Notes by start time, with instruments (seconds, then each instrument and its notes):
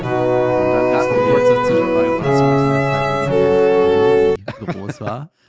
0.00 double bass B2, horn D#4, saxophone F#4, violin B4
1.10 double bass G#3, horn B3, saxophone B4
1.66 double bass F#3, saxophone E4
2.20 double bass C#3, horn C#4, saxophone G#4, violin E5
3.27 double bass F#3, saxophone F#4, violin A4